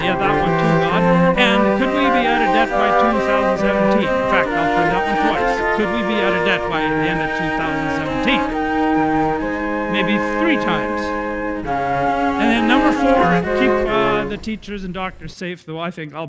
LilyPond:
<<
  \new Staff \with { instrumentName = "flute" } { \time 4/4 \tempo 4 = 134 c''2. d''4 | dis''8 f''8 g''4 f''4 dis''4 | d''4 dis''4 f''4 g''4 | f''8 dis''8 d''2 g''4~ |
g''2 gis''4 g''4~ | g''4 gis''2.~ | gis''2 f''4. fis''8 | gis''4 f''4 dis''4 cis''4 | }
  \new Staff \with { instrumentName = "flute" } { \time 4/4 g'2 a'8 c''8 b'4 | c''4 ais'8 c''8 d''4 c''4 | b'4 c''4 ais'2 | a'4 ais'2.~ |
ais'2 c''4 ais'4~ | ais'4 c''2.~ | c''2 gis'2~ | gis'4. cis''8 c''4 gis'4 | }
  \new Staff \with { instrumentName = "cello" } { \time 4/4 e'8 f'8 g'4 c'4 g'4~ | g'1~ | g'2 f'4 dis'8 d'8 | c'8 f'2~ f'8 dis'4~ |
dis'1~ | dis'1~ | dis'2 cis'2 | dis'4 cis'8 gis'8 fis'4 f'4 | }
  \new Staff \with { instrumentName = "cello" } { \time 4/4 c8 d8 e4 f4 g4 | c'8 d'8 dis'4 b4 c'4 | g4 c'4 d'4 dis'4 | f'4 ais2 dis4 |
dis'4 cis'4 c'8 cis'8 dis'4 | dis4 gis2.~ | gis2 cis4 cis'4 | c'4 cis'8 f8 gis4 cis4 | }
>>